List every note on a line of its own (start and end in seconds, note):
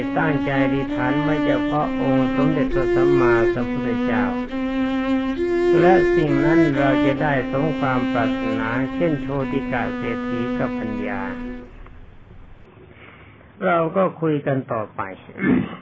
0.00 0.88 C#4
0.88 1.78 D4
1.80 2.69 C4
2.70 3.57 F4
3.57 4.47 B3
4.49 5.36 C4
5.36 6.26 F4
6.28 6.72 E4
6.73 7.15 D4
7.15 9.39 C4
9.41 11.65 B3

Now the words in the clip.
ตั้งใจดีฐานไม่เฉพาะองค์สมเด็จพระสัมมาสัมพุทธเจ้าและสิ่งนั้นเราจะได้สมความปรารถนา เช่นโชติกะเศรษฐีกับปัญญาเราก็คุยกันต่อไป